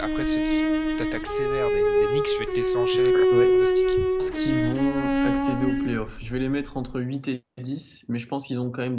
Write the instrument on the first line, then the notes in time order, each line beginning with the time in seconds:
viola
0.00 D#4
1.25 G#4
2.47 F#4
4.33 D#4
4.76 C#4